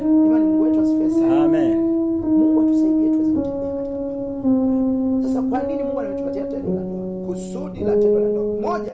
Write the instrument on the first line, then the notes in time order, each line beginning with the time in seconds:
tuba
0.00 D#4
1.10 E4
2.22 D#4
3.35 C#4
4.42 C4
5.53 C#4
6.66 F#3
7.79 G#3